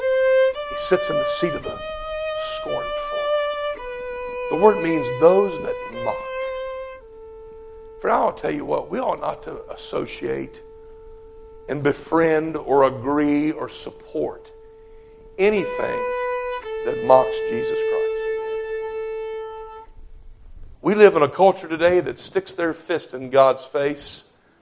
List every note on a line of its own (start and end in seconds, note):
0.00 0.54 C5
0.54 1.61 D5
1.63 2.68 D#5
2.68 3.75 D5
3.77 5.92 B4
5.93 7.00 C5
7.00 15.55 A4
15.55 16.62 B4
16.63 19.85 A4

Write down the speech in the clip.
He sits in the seat of the scornful. The word means those that mock. For I'll tell you what, we ought not to associate and befriend or agree or support anything that mocks Jesus Christ. We live in a culture today that sticks their fist in God's face